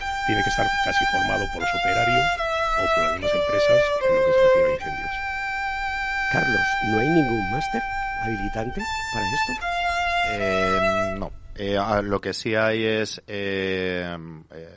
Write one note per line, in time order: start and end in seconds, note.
0.00 1.59 G5
1.59 2.37 F5
2.37 3.17 E5
3.21 4.00 D5
4.00 4.79 C5
4.79 8.78 G5
8.78 9.58 A5
9.61 10.39 F5
10.39 11.19 E5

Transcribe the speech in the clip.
tiene que estar casi formado por los operarios o por las mismas empresas en lo que se refiere a incendios. Carlos, ¿no hay ningún máster habilitante para esto? Eh, no. Eh, lo que sí hay es eh,